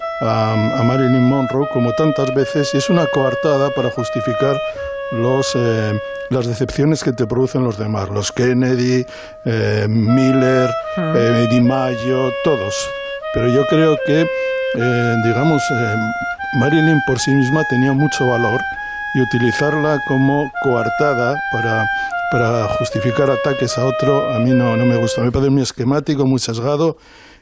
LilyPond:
\new Staff \with { instrumentName = "clarinet" } { \time 4/4 \tempo 4 = 76 e''2 dis''4 cis''4~ | cis''4 dis''4 cis''2 | dis''1~ | dis''8. e''4 dis''4 cis''4~ cis''16~ |
cis''8. dis''4 c''4 f''4~ f''16~ | f''8. g''4 gis''4 g''4 gis''16~ | gis''2 f''4 g''4 | f''8 dis''8 cis''4 dis''4 c''4 | }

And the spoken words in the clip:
a, Marilyn Monroe como tantas veces y es una coartada para justificar los, eh, las decepciones que te producen los demás, los Kennedy, eh, Miller, Mm. eh, Di Maggio, todos. Pero yo creo que, eh, digamos, eh, Marilyn por sí misma tenía mucho valor y utilizarla como coartada para, para justificar ataques a otro, a mí no, no me gusta. Me parece muy esquemático, muy sesgado